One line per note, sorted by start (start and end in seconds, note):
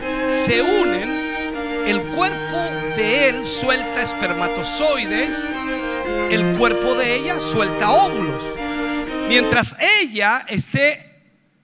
0.00 0.51 C4
0.00 0.50 D#4
0.00 0.50 C5
0.00 0.51 G#5
0.50 1.02 D4
0.50 1.00 F4
0.50 5.52 A#4
0.50 1.00 F5
1.00 1.53 D#4
1.00 1.51 G5
1.53 2.02 A#3
1.53 2.03 D4
1.53 2.04 F5
2.02 3.53 D#3
2.02 3.51 D#4
2.02 3.55 G5
3.51 5.02 A#3
3.51 5.02 D4
3.51 5.06 F5
5.02 5.27 D#4
5.02 6.03 D#4
5.02 6.05 G5
5.30 5.54 D4
5.52 5.79 C4
5.52 6.53 C5
5.79 6.04 A#3
6.03 6.31 G#3
6.03 7.03 F4
6.03 6.30 F5
6.31 6.56 F3
6.31 6.56 D#5
6.56 7.04 A#3
6.56 9.33 A#4
6.56 7.06 D5
7.04 8.55 D#3
7.04 8.57 G4
7.04 8.55 D#5
8.55 9.06 A#3
8.55 9.06 D4
8.55 9.06 F5
9.06 9.57 C4
9.06 9.57 D#4
9.06 9.57 D#5
9.34 9.57 A4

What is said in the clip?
se unen, el cuerpo de él suelta espermatozoides, el cuerpo de ella suelta óvulos. Mientras ella esté